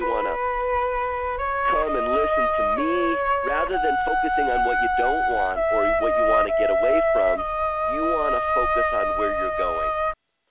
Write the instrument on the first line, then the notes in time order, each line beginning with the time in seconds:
flute
0.00 B4
1.38 C#5
1.85 D#5
2.76 C#5
3.71 F#5
5.55 E5
6.00 D#5
6.47 E5
7.36 D#5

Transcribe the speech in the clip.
want to come and listen to me rather than focusing on what you don't want or what you want to get away from you want to focus on where you're going